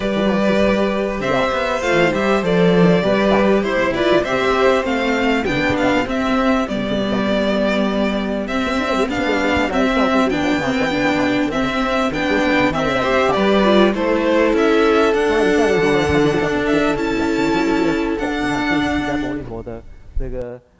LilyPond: <<
  \new Staff \with { instrumentName = "violin" } { \time 4/4 \tempo 4 = 99 d''2 e''4 f''8 e''8 | d''2 c''8 d''8 e''4 | f''4 g''8 f''8 e''4 d''4~ | d''2 e''4 f''4 |
e''4 g''2 e''4 | g''4 e''4 d''4 c''4 | e''4 fis''2~ fis''8 e''8 | a''2 fis''2 | }
  \new Staff \with { instrumentName = "violin" } { \time 4/4 b'2 c''2~ | c''4 b'4 c''8 b'8 c''4~ | c''4 g'2.~ | g'1~ |
g'1~ | g'4. c''8 b'4 a'4~ | a'1~ | a'1 | }
  \new Staff \with { instrumentName = "viola" } { \time 4/4 g'2. f'8 g'8 | a'4 g'4. f'8 g'4 | c'4 d'4 c'4 b4~ | b2 c'4 d'4 |
c'4 d'8 c'8 d'4 c'4 | d'4 c'8 g'4 f'8 e'4~ | e'4 d'2. | e'2 d'2 | }
  \new Staff \with { instrumentName = "cello" } { \time 4/4 g2 c'8 b8 a8 g8 | f4 g4 e'4 c'4 | a4 b4 c'4 g4~ | g2 c'4 b4 |
c'4 b2 c'4 | b4 c'4 g4 a4 | cis'4 d'4 d4 d'4 | cis'2 d'2 | }
>>